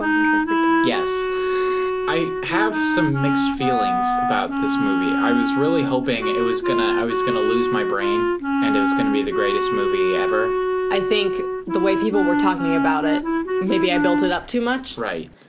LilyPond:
\new Staff \with { instrumentName = "clarinet" } { \time 4/4 \tempo 4 = 134 dis'4 e'4 fis'2~ | fis'4. e'8 dis'4 cis'4 | b2 cis'2~ | cis'4.~ cis'16 fis'4 f'4 fis'16~ |
fis'4.~ fis'16 f'4 cis'4~ cis'16~ | cis'8. fis'2.~ fis'16~ | fis'2 e'4 d'4 | cis'4 d'8 e'8 fis'8 e'8 d'4 | }